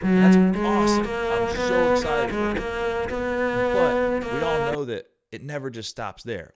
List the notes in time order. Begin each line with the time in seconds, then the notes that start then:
0.03 F#3
0.54 G#3
1.04 A#3
1.56 B3
2.03 A#3
2.30 G#3
2.58 A#3
3.09 B3
4.21 A#3